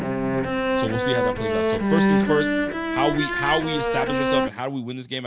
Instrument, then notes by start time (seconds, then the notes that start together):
cello
0.00 C3
0.44 C4
0.90 B3
1.36 A3
1.79 G3
2.25 D4
2.71 E4
3.16 F4
3.62 A#3
4.06 C4